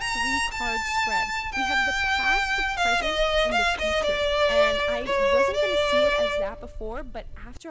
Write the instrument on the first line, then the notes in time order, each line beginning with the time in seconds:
violin
0.00 A#5
0.51 A5
1.51 G5
2.77 F5
3.01 D#5
3.51 F5
3.78 D#5
4.03 D5
5.06 C#5
5.53 D5